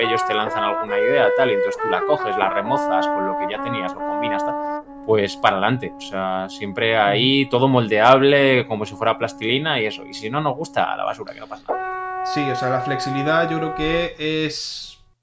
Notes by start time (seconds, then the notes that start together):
0.01 F#4
0.46 E4
0.87 B4
1.78 A4
1.98 G4
2.19 F#4
2.44 E4
2.64 D4
3.55 C#4
3.96 D4
4.82 C#4
11.70 F#4